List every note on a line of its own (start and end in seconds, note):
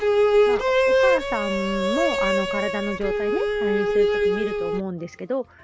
0.00 0.59 G#4
0.59 1.18 C5
1.18 3.00 C#5
3.01 4.80 G#4